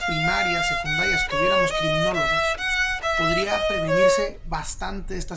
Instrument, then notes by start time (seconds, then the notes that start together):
violin
0.00 F5
0.85 F#5
1.30 C#5
1.70 D#5
2.14 E5
2.57 F#5
3.02 E5
3.46 D#5
3.87 C#5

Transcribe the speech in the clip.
primarias, secundarias tuviéramos criminólogos, podría prevenirse bastante esta